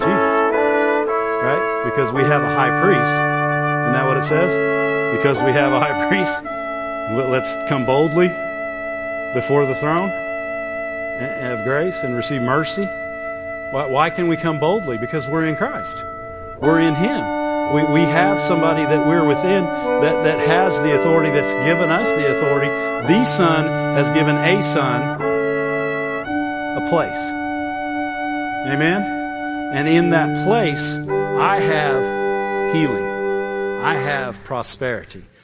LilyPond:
<<
  \new Staff \with { instrumentName = "trumpet" } { \time 4/4 \tempo 4 = 56 a'8 b'8 cis''4 d''2 | e''4 fis''4 e''2~ | e''1~ | e''2.~ e''8 fis''8~ |
fis''2.~ fis''8 e''8~ | e''4. fis''2 e''8~ | e''8 fis''2.~ fis''8~ | fis''4 b'2. | }
  \new Staff \with { instrumentName = "horn" } { \time 4/4 e'4 a'2.~ | a'1~ | a'1~ | a'1~ |
a'2~ a'8 b'4.~ | b'8 a'2.~ a'8~ | a'1~ | a'4 g'2. | }
  \new Staff \with { instrumentName = "trombone" } { \time 4/4 cis'8 d'8 e'4 fis'2 | cis'4 d'4 cis'2~ | cis'1~ | cis'2.~ cis'8 d'8~ |
d'1~ | d'8 cis'4 d'2 cis'8~ | cis'8 d'2.~ d'8~ | d'1 | }
  \new Staff \with { instrumentName = "tuba" } { \time 4/4 a2 d2 | a4 d'4 a2~ | a1~ | a2.~ a8 d'8~ |
d'8 d4 d'8 cis'8 b8 a8 g8~ | g8 a4 d2 a8~ | a8 d'2.~ d'8 | d4 g2. | }
>>